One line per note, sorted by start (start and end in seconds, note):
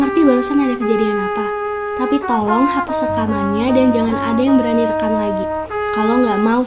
0.01 0.81 G4
0.81 2.21 G#4
2.21 2.41 F#4
2.48 2.87 F4
2.87 3.27 D#4
3.27 3.67 C#4
3.67 4.08 D#4
4.09 4.46 C#4
4.46 5.69 D#4
5.69 6.51 G#4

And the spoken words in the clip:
ngerti barusan ada kejadian apa. Tapi tolong hapus rekamannya dan jangan ada yang berani rekam lagi. Kalau nggak mau